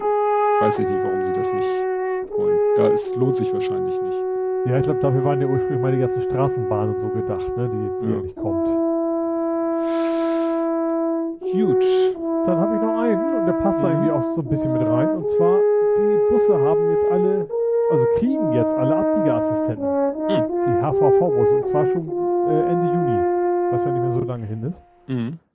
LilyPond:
\new Staff \with { instrumentName = "horn" } { \time 4/4 \tempo 4 = 79 gis'4 fis'2 gis'4 | fis'1~ | fis'2. e'4~ | e'2. fis'4 |
e'2. dis'4 | gis'2. ais'4 | dis'2 cis'8 dis'8 f'8 g'8 | gis'8 fis'8 f'2. | }